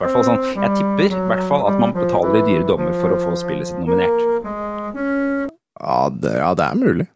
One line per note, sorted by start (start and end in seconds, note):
0.01 0.54 C4
0.54 1.09 G3
1.09 1.64 F#3
1.65 1.92 G3
1.93 2.20 F3
2.20 2.75 E3
2.76 3.85 F3
3.85 4.40 A#3
4.43 4.93 G#3
4.93 5.48 C#4